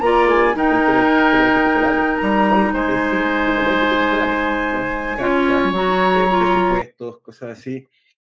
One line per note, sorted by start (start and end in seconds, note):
0.00 0.54 A#3
0.00 0.54 F4
0.00 0.56 D5
0.00 0.27 A#5
0.29 0.56 G#5
0.54 5.18 D#4
0.54 2.18 D#4
0.54 2.73 A#4
0.54 2.17 G5
2.17 2.73 G3
2.17 2.71 A#5
2.73 5.18 G#3
2.73 5.17 C5
2.73 5.74 G#5
5.17 5.72 C#4
5.17 5.74 F4
5.17 6.81 C#5
5.72 6.81 F#3
5.72 6.28 F#4
5.72 6.82 A#5
6.29 6.82 F4